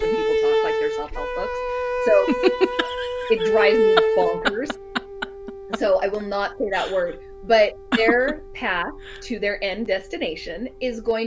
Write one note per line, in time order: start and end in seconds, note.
0.00 1.08 A4
1.14 3.35 B4
3.35 4.45 A4
4.45 11.11 G4